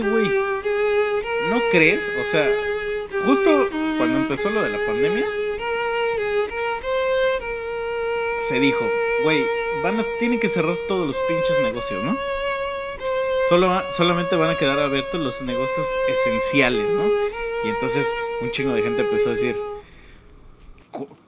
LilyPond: \new Staff \with { instrumentName = "violin" } { \time 4/4 \tempo 4 = 97 g'4 gis'4 ais'4 gis'4~ | gis'4 g'4 dis'4 gis'4~ | gis'4 ais'4 gis'8 ais'8 c''4 | ais'1~ |
ais'2 c''4 cis''4~ | cis''4 c''4 cis''2~ | cis''4 c''2 gis'4 | ais'2 gis'2 | }